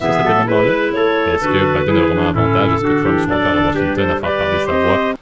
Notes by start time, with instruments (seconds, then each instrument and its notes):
0.00 tuba E3, clarinet B3 E5, trumpet G#4
0.22 tuba F#3, trumpet A4
0.45 tuba G#3, clarinet E4 B4, trumpet B4
0.93 tuba A3, trumpet A4, clarinet C#5
1.40 tuba D3, clarinet F#4 B4
1.87 tuba E3, clarinet E4, trumpet G#4
2.11 clarinet D4
2.33 tuba A2, clarinet C#4 A4, trumpet E4
2.80 tuba D3, clarinet D4, trumpet F#4
3.04 tuba E3, trumpet G4
3.28 tuba F#3, trumpet A4, clarinet D5
3.51 tuba D3
3.73 tuba G3, trumpet G4, clarinet B4
3.96 trumpet A4, clarinet C5
4.22 clarinet G4 D5, trumpet B4
4.66 tuba C4, trumpet C5, clarinet D#5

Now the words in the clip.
sur cet événement-là. Mais est-ce que Biden a vraiment avantage? À ce que Trump soit encore à Washington à faire parler sa voix